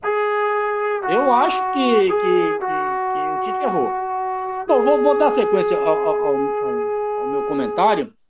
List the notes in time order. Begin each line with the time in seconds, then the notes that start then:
0.03 G#4
1.02 F#4
2.09 G#4
2.61 F#4
4.67 G#4